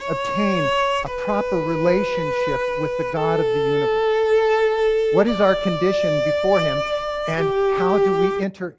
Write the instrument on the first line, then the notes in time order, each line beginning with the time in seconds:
violin
0.00 C#5
1.06 B4
3.15 A4
5.26 D5
7.36 G4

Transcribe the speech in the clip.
obtain a proper relationship with the God of the universe? What is our condition before Him, and how do we enter